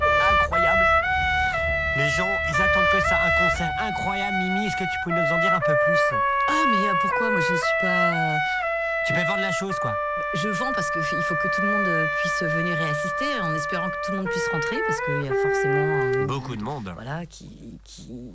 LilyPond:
\new Staff \with { instrumentName = "trumpet" } { \time 4/4 \tempo 4 = 118 d''4 e''4 fis''4 e''4~ | e''4 d''4 e''4 fis''4~ | fis''2 e''4 d''4 | cis''2 b'4 e''4 |
fis''4 e''2 d''4~ | d''1~ | d''1 | ais'4 a'8 b'8 g'2 | }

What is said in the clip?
Incroyable. Les gens, ils attendent que ça, un concert incroyable. Mimi, est-ce que tu peux nous en dire un peu plus? Ah mais euh, pourquoi? Moi je ne suis pas. Tu peux vendre la chose, quoi. Je vends parce qu'il faut que tout le monde euh, puisse venir et assister, en espérant que tout le monde puisse rentrer, parce qu'il y a forcément un Beaucoup de monde. Voilà, qui, qui